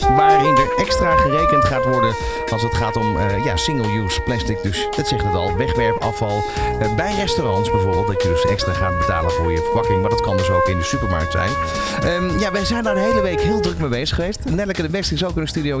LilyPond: \new Staff \with { instrumentName = "flute" } { \time 4/4 \tempo 4 = 140 g'4 c''8 b'8 c''4 d''4 | c''4 ais'2.~ | ais'2. gis'4~ | gis'4 ais'4 gis'2~ |
gis'4 ais'2 b'4 | cis''4. b'8 ais'2 | c''4 cis''2.~ | cis''2 c''4 gis'4 | }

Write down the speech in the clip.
Waarin er extra gerekend gaat worden als het gaat om ja, single-use plastic. Dus dat zegt het al, wegwerpafval. bij restaurants bijvoorbeeld, dat je dus extra gaat betalen voor je verpakking. Maar dat kan dus ook in de supermarkt zijn. Um, ja, wij zijn daar de hele week heel druk mee bezig geweest. Nelleke de Best is ook in de studio.